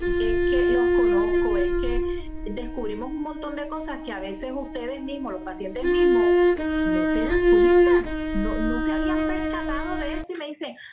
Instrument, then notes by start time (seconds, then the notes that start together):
viola
0.00 F4
2.19 D#4
5.83 F4
6.58 D#4
7.30 F4
8.04 D#4